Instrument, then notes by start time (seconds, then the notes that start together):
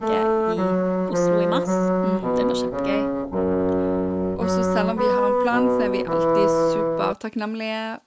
bassoon
0.01 A3
0.56 F#3
1.11 F3
1.66 F#3
2.20 B2
2.70 C#3
3.31 F#2
4.39 F#3
4.96 B3
5.50 B2
6.06 E3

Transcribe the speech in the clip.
dere i Oslo i mars. Det blir kjempegøy. Og så selv om vi har en plan, så er vi alltid supertakknemlige